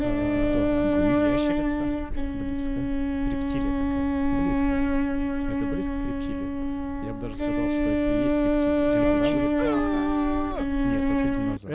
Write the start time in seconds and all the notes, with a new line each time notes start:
0.00 D4
2.15 C#4
7.37 D4
10.56 C#4